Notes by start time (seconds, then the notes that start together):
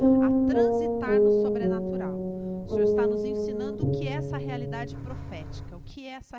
0.00 C4
0.53 A#3
1.06 G#3
1.60 F#3
2.70 G#3
3.81 C#3